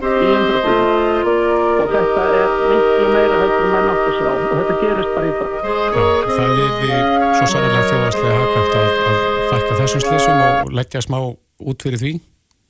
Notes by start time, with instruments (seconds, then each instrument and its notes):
0.00 bassoon C4, clarinet G4, oboe C5, flute D#5
0.62 bassoon A3, clarinet F4
1.23 bassoon A#3, oboe A#4, flute D5
1.85 bassoon D#3, clarinet G4, flute D#5
5.62 bassoon G#3, clarinet G#4, oboe C5
5.91 bassoon A#3, oboe C#5
6.26 bassoon C4, oboe D#5
6.56 bassoon G#3
6.87 bassoon C#4, flute F5
7.20 oboe C#5
7.48 bassoon F#3, clarinet A#4, flute D#5
8.11 bassoon G#3, clarinet G#4, oboe C5
9.97 bassoon C#3, oboe C#5, flute F5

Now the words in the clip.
í umfraslýsum. Og þetta er miklu meira heldur en menn átt að sjá og þetta gerist bara í það. Já, það er því svo sannarlega þjóðarslega hagkvæmt að, að fækka þessum slísum og leggja smá út fyrir því.